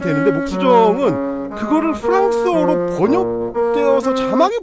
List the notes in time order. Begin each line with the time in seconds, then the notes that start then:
0.00 C#4
0.50 F#3
0.99 C#3
1.50 G#3
2.01 A#3
2.52 F3
3.01 A#2
3.53 A#3
4.01 C4